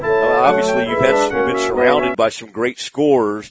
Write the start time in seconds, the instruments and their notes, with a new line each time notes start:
0.00 tuba A3, trombone E4, trumpet A5
0.06 horn C#5
0.43 tuba F#3, trombone A3, trumpet F#5
0.66 trumpet G5
0.85 tuba G#3, trombone E4, horn B4, trumpet E5
1.10 trombone D4
1.29 tuba A#3, trombone C#4, horn F#4, trumpet F#5
1.52 trumpet E5
1.73 tuba B3, trombone B3, trumpet D#5
1.95 trombone C#4, trumpet E5